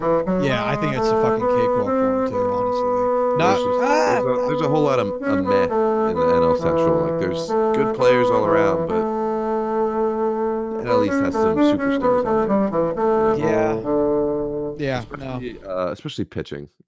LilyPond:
\new Staff \with { instrumentName = "bassoon" } { \time 4/4 \tempo 4 = 130 e8 fis8 gis4 a4 b4 | c'4 b2.~ | b2.~ b16 cis'8 b16~ | b16 a4 b4 e4.~ e16~ |
e16 a4 b4 e4 a8.~ | a2.~ a8 b8 | cis'8 a8 d'8 cis'8 b8 a8 g8 e8 | a4 a,4 d2 | }